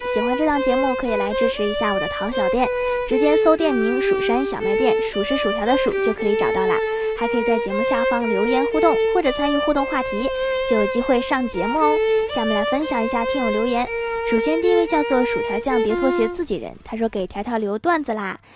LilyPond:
\new Staff \with { instrumentName = "violin" } { \time 4/4 \tempo 4 = 117 b'4 c''4 b'8 c''8 d''4~ | d''8 c''8 b'4 a'4 g'4~ | g'4 a'4 d''4 c''8 g'8 | a'2 ais'4 c''4 |
ais'4 a'4 d''4 c''4~ | c''2~ c''8 ais'8 a'4 | d''4 c''2 ais'4~ | ais'8 a'8 ais'4. a'8 f'4 | }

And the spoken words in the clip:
喜欢这档节目，可以来支持一下我的淘小店，直接搜店名“蜀山小卖店”，数是薯条的数就可以找到啦。还可以在节目下方留言互动，或者参与互动话题，就有机会上节目哦。下面来分享一下听友留言。首先第一位叫做薯条酱，别拖鞋自己人，他说给条条留段子啦。